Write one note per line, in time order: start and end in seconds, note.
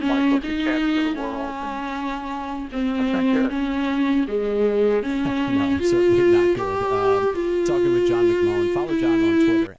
0.00 0.38 C#4
0.43 1.14 D#4
1.14 2.68 C#4
2.72 3.49 C4
3.49 4.26 C#4
4.27 5.02 G#3
5.02 5.79 C#4
5.79 6.56 F4
6.57 7.34 G4
7.34 8.87 F4
8.88 9.65 E4